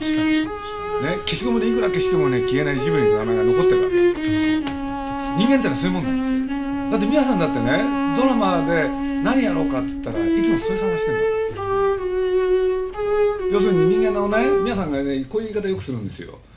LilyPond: \new Staff \with { instrumentName = "viola" } { \time 4/4 \tempo 4 = 130 dis'4 gis'2 fis'4~ | fis'2 gis'4 fis'4~ | fis'8 f'8 dis'4 cis'2~ | cis'4 c'4 cis'2~ |
cis'1~ | cis'2 e'4 a'4~ | a'4 g'4 fis'2 | gis'4 fis'2 g'4 | }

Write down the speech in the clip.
確かにそうでしたね。ね消しゴムでいくら消してもね消えないジブリの名前が残ってるわけ。人間ってのはそういうもんなんですよ。だって皆さんだってねドラマで何やろうかって言ったらいつもそれ探してんだもん、うん要するに人間のね皆さんがねこういう言い方よくするんですよ。